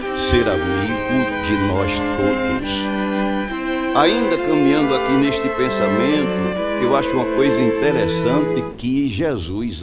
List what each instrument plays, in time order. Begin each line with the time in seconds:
0.00 cello C4, viola D#4, violin G4 G5
0.46 cello A#3
0.87 cello G#3, violin C5
1.30 violin B4
1.74 viola D4, violin C5 F5
2.18 viola C4
2.59 cello G3, viola D4, violin B4 G5
3.49 cello C4, viola E4, violin C5
3.91 cello B3
4.35 cello A3, viola F4, violin F5
4.79 viola G4, violin B4
5.24 viola A4, violin C5 E5
5.66 cello G3
6.08 cello F#3, violin D5
6.55 cello G#3, viola E4, violin B4
6.98 cello A3, violin C5
7.41 violin A4
7.82 cello E3, violin B4
8.29 violin G#4